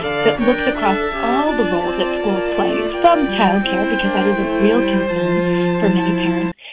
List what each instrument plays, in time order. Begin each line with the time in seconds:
0.00 cello D3, viola A4, violin D5 F5
0.38 cello D4, viola A#4, violin C#5 G5
0.56 violin D5
0.74 viola A4, violin E5 A5
1.12 cello C#4, viola G4
1.44 cello D4, viola F4, violin D5
1.83 cello C4
2.19 cello A#3
2.56 cello A3
2.90 cello A#3, violin G5
3.27 cello G3
3.62 cello C4, viola E4, violin C5
4.00 cello A#3, viola D4
4.34 cello A3, viola E4
4.73 cello G3
5.08 cello F3, viola F4, violin A5
5.80 viola E4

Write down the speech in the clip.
that looks across all the roles that schools play, from childcare, because that is a real concern for many parents,